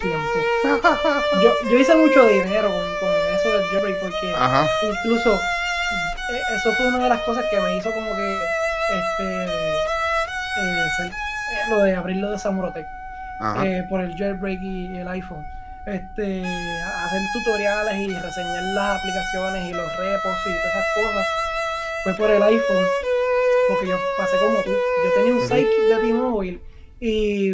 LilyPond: \new Staff \with { instrumentName = "violin" } { \time 4/4 \tempo 4 = 73 ais'4 d''4 c''4 d''4~ | d''4 dis''4 f''4. fis''8~ | fis''8 dis''4 e''2 dis''8 | e''8 fis''4 gis''4 fis''4.~ |
fis''1 | gis''2 fis''2 | e''2. cis''4 | b'4 cis''4 b'4 a'4 | }